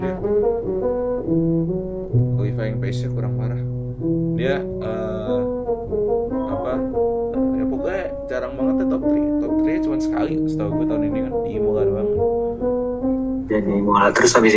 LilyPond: \new Staff \with { instrumentName = "tuba" } { \time 4/4 \tempo 4 = 143 fis8 gis8 ais8 fis8 b4 e4 | fis4 b,2.~ | b,4. e4 fis4.~ | fis8 b4 ais8 gis8 ais8 c'8 cis'8 |
c'8 ais4 c'4 cis'4.~ | cis'8 c'4 d'4 dis'4.~ | dis'8 dis4 dis'8 d'8 c'8 ais8 gis8 | g8 gis8 ais4 b4 c'4 | }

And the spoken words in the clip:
dia. Qualifying pace-nya kurang parah. Dia eh apa eh, ya pokoknya jarang banget ya top 3 top 3 cuma sekali setahu gue tahun ini kan di Imola doang. Jadi Imola terus habis